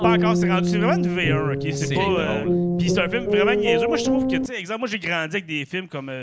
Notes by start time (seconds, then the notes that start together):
0.00 F3
1.25 C#3
2.05 F#3
2.44 F3
2.87 F#3
3.25 G#3
3.64 A#3
4.04 C4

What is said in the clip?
Pas ou- encore, c'est rendu. C'est vraiment une V1, OK? C'est pas. euh, drôle. puis c'est un film vraiment niaiseux. Moi, je trouve que, tu sais, exemple, moi, j'ai grandi avec des films comme, euh,